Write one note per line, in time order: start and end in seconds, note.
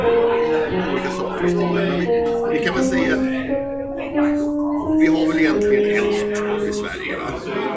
0.01 0.70 A#3
0.70 1.39 F#3
1.39 2.05 F3
2.05 2.74 A#3
2.75 3.44 C4
3.47 4.13 C#4
4.13 4.82 D4
4.84 5.52 D#4
5.52 6.88 G#3